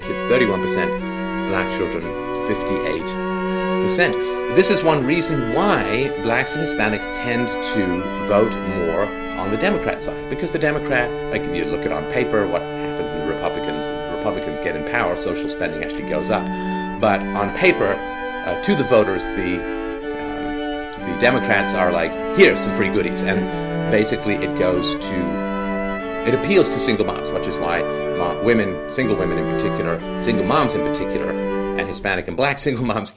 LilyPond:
<<
  \new Staff \with { instrumentName = "violin" } { \time 4/4 \tempo 4 = 60 cis''8 b'8 cis''4 b'4 cis''4 | d''4 e''4 fis''2 | e''2 fis''2~ | fis''1 |
a''4 g''2. | fis''4 g''4 e''4 fis''4~ | fis''4 e''2 d''4~ | d''4 cis''4 d''4 b'4 | }
  \new Staff \with { instrumentName = "violin" } { \time 4/4 b'4 ais'4 fis'4 ais'4 | b'4 a'2 b'4~ | b'4 a'2.~ | a'1~ |
a'4 b'2 a'4~ | a'4 b'4 a'2~ | a'8 b'16 cis''16 b'4 a'8 g'8 fis'4~ | fis'4 g'4 a'4. g'8 | }
  \new Staff \with { instrumentName = "viola" } { \time 4/4 fis'4 e'4 d'4 fis'4~ | fis'4 e'4 d'2~ | d'4 cis'4 d'2~ | d'1~ |
d'2. e'4 | d'2 cis'4 d'4~ | d'2 cis'4 a4~ | a4 e'4 d'2 | }
  \new Staff \with { instrumentName = "cello" } { \time 4/4 fis2 b,4 fis4 | b4 cis'4 d'4 b4 | g4 a4 d2~ | d2. d'4 |
fis4 g8 a8 b4 cis'4 | d'4 g4 a8 g8 fis8 e8 | d4 g4 a4 d4~ | d4 e4 fis8 d8 g4 | }
>>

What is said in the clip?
kids 31%, black children 58%. This is one reason why blacks and Hispanics tend to vote more on the Democrat side because the Democrat, like you look at on paper what happens in the Republicans, the Republicans get in power, social spending actually goes up, but on paper, uh, to the voters, the um, the Democrats are like, here's some free goodies, and basically it goes to it appeals to single moms, which is why women, single women in particular, single moms in particular, and Hispanic and black single moms